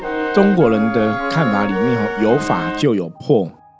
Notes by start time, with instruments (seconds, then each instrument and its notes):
0.00 bassoon D#3, viola D#4, oboe C5, clarinet F#5
0.57 bassoon C#3, viola G#4, oboe C#5, clarinet F5
1.13 bassoon C#4
1.41 bassoon C4
1.68 bassoon A#3, viola A#4, clarinet F#5
2.27 bassoon G#3, viola D#4, oboe C5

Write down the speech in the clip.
中国人的看法里面，哈，有法就有破。